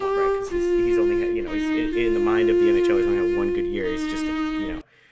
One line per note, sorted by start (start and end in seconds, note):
0.00 0.48 G4
0.50 1.46 F4
1.46 1.92 D#4
1.92 3.83 F4
3.83 4.79 D#4